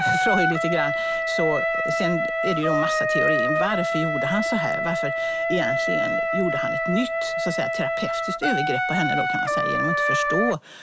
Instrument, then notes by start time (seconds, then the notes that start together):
trumpet
0.00 F#5
0.54 E5
2.62 D#5
3.68 E5
8.42 F#5
9.46 D5